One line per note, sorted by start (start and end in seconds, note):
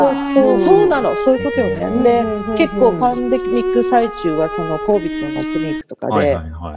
0.03 0.46 C#4
0.46 0.90 F4
0.91 1.34 G#4
1.34 1.78 A#4
1.82 3.12 G#4
3.12 4.01 F#4
4.01 4.91 G#4
4.94 5.81 D#4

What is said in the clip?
そうそうそう、そうなの。そういうことよね。うんで、うん結構パンデミック最中はその COVID のクリニックとかはいで、はいはい。